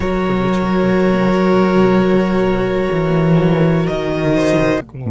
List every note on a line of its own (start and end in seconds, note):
0.00 2.88 F#3
0.00 4.81 F#4
0.00 4.34 A#4
0.00 3.86 C#5
2.92 3.88 E3
3.86 4.81 D#3
3.86 4.81 D#5
4.34 4.81 C5